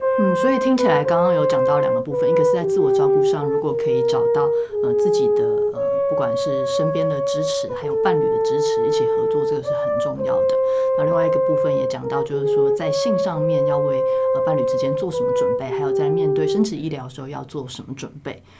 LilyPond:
\new Staff \with { instrumentName = "horn" } { \time 4/4 \tempo 4 = 115 c''4. b'8 c''2 | b'4 g'4. a'8 ais'4~ | ais'4 gis'2 cis''4~ | cis''2~ cis''8. b'16 a'4~ |
a'2~ a'8 d''4 c''8~ | c''2. ais'8 gis'8~ | gis'8 cis''4 c''2~ c''8~ | c''4 b'4 g'2 | }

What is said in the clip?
嗯，所以听起来刚刚有讲到两个部分，一个是在自我照顾上，如果可以找到呃自己的呃不管是身边的支持，还有伴侣的支持，一起合作，这个是很重要的。那另外一个部分也讲到，就是说在性上面要为呃伴侣之间做什么准备，还有在面对生殖医疗的时候要做什么准备。